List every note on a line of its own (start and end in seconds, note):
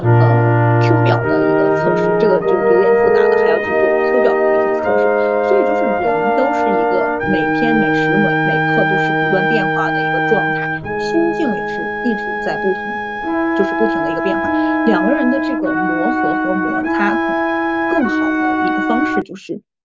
0.00 1.22 A#2
0.00 1.22 D4
0.00 1.20 F4
0.00 2.41 A#4
1.21 1.80 D#3
1.21 2.43 D#4
1.21 1.81 G4
1.80 2.41 F3
1.80 2.41 G#4
2.41 3.00 G3
2.41 3.62 A#3
2.41 3.00 A#4
2.41 4.80 D#5
3.00 3.65 G#3
3.00 3.60 A4
3.62 4.83 A#3
3.62 6.02 D#4
3.62 4.83 G4
4.83 6.01 G#3
4.83 6.03 C5
4.83 7.19 F5
6.01 7.21 A#3
6.01 7.22 D4
6.01 10.81 A#4
7.19 10.83 D#3
7.19 13.22 D#4
7.19 10.79 G5
10.81 13.23 G#3
10.81 19.21 B4
10.81 15.63 G#5
13.22 15.62 E4
13.22 14.43 E4
14.44 16.83 D#4
15.63 16.83 F#4
15.63 16.84 F#5
16.83 18.03 E4
16.83 18.04 E4
16.83 18.00 G#5
18.00 19.21 D#4
18.00 19.21 F#4
18.00 19.20 F#5